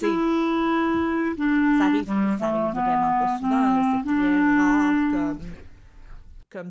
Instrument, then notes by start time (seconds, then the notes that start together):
clarinet
0.00 E4
1.36 D4
2.04 G3
2.39 A3
2.73 B3
3.39 C4
4.03 D4